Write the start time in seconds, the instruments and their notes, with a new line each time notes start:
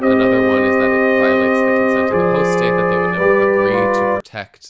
0.00 tuba C4, trombone G4, horn C5, trumpet D#5
2.09 tuba F3, trombone G#4, trumpet D5
3.16 tuba G3, trombone G4, horn B4
3.71 trombone F4